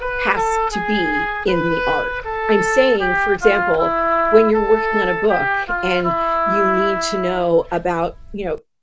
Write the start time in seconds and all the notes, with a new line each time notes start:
0.00 B4
0.35 A4
0.71 G#4
1.46 B4
2.24 A4
2.99 G4
3.40 F4
3.77 E4
4.53 A4
5.28 G4
5.67 F4
6.02 E4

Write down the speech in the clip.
has to be in the art. I'm saying, for example, when you're working on a book and you need to know about, you know,